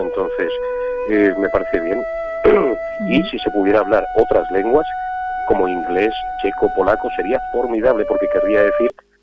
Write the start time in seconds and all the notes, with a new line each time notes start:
0.00 B4
1.11 E5
3.31 F#5
7.80 D5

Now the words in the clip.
Entonces, eh, me parece bien. y si se pudiera hablar otras lenguas, como inglés, checo, polaco, sería formidable, porque querría decir